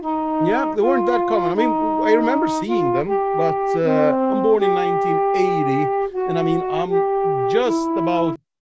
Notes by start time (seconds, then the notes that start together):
0.00 D#4
0.78 F4
1.53 D#4
2.65 F4
3.04 G4
3.81 C4
4.57 G4
6.09 F#4
6.86 G4
7.62 E4